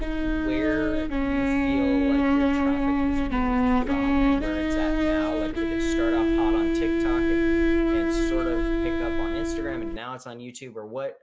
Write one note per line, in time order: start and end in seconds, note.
0.00 1.09 D#4
1.09 3.30 C#4
3.30 3.86 B3
3.87 4.40 C#4
4.40 5.52 D#4
5.55 9.96 E4